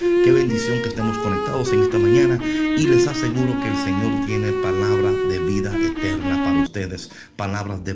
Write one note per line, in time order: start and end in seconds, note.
0.01 0.48 F4
0.48 0.96 A#4
0.99 1.65 G#4
1.65 1.89 F#4
1.91 2.39 F4
2.39 2.83 D#4
2.83 3.07 F4
3.10 3.34 D#4
3.35 4.27 C#4
4.27 5.70 F#4
5.71 5.95 E4
5.96 6.19 D#4
6.20 6.66 C#4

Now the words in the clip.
Qué bendición que estemos conectados en esta mañana y les aseguro que el Señor tiene palabra de vida eterna para ustedes, palabras de